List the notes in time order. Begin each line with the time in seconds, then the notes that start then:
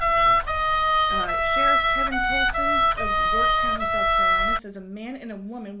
0.00 E5
0.46 D#5
1.27 E5
2.11 F#5
2.53 E5
2.96 D#5
3.79 E5